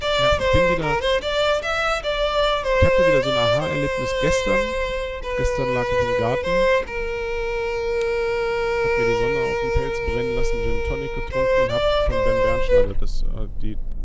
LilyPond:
\new Staff \with { instrumentName = "violin" } { \time 4/4 \tempo 4 = 149 d''4 c''4 ais'8 c''8 d''4 | e''4 d''4. c''4. | d''4 c''2.~ | c''4 b'2. |
c''4 ais'2.~ | ais'1~ | ais'1 | c''4 d''4 c''4. b'8 | }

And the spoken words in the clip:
Ja. Ich, bin wieder, ich hatte wieder so ein Aha-Erlebnis gestern. Gestern lag ich im Garten, habe mir die Sonne auf dem Pelz brennen lassen, Gin Tonic getrunken und habe von Ben Bernschneider das, äh, die,